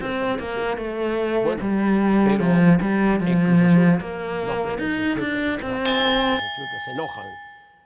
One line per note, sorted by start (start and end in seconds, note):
0.00 0.39 C4
0.39 0.77 A#3
0.77 1.57 A3
1.60 2.39 G3
2.39 2.79 F3
2.81 3.20 G3
3.20 4.00 F3
4.00 4.78 A#3
4.78 5.18 D#4
5.19 5.59 D4
5.61 6.40 C4